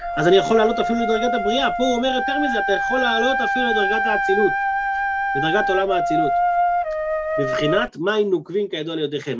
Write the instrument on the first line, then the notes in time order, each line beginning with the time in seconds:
flute
0.00 F5
2.03 G5
5.87 F5
6.84 D#5